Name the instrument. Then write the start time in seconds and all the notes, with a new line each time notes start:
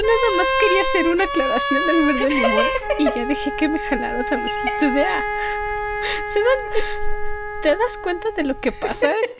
oboe
0.02 C5
1.17 C#5
2.28 C5
2.81 G#4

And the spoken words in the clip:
nada más quería hacer una aclaración del verde limón y ya dejé que me jalara otra vez tu TDA. ¿Se dan, ¿Te das cuenta de lo que pasa